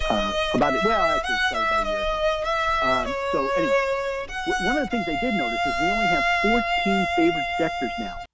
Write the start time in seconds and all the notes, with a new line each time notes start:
0.00 D#5
0.62 E5
1.23 F#5
1.53 E5
1.84 D#5
2.44 E5
3.05 C#5
4.28 F#5
4.90 F5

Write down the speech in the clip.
Uh, about it, well, actually, it started about a year ago. Um, so anyway, one of the things I did notice is we only have 14 favored sectors now.